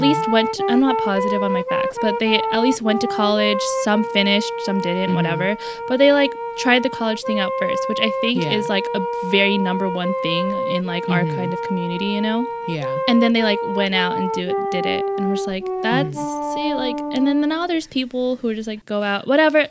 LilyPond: \new Staff \with { instrumentName = "saxophone" } { \time 4/4 \tempo 4 = 108 a'4 g'8 a'8 b'4 c''8 ais'8 | a'4 g'4 c''4 ais'4~ | ais'1~ | ais'4 c''2 ais'4~ |
ais'2 c''4. ais'8~ | ais'2. c''4 | ais'4 a'4 g'2 | fis'4 d'2. | }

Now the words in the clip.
least went. To, I'm not positive on my facts, but they at least went to college. Some finished, some didn't, Mhm. whatever. But they like tried the college thing out first, which I think Yeah. is like a very number one thing in like our Mhm. kind of community, you know. yeah. and then they like went out and do it did it and i'm just like that's see like and then now there's people who are just like go out whatever